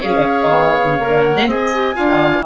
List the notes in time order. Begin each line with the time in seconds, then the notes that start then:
0.00 C#4 G#4 C#5 F5
0.49 B3
0.99 A#3 A#4
1.23 F#5
1.45 C4 G#4 D#5 G#5
1.73 G4
1.93 D4 F4 F5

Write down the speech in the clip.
i løpet av livet ditt. Fra du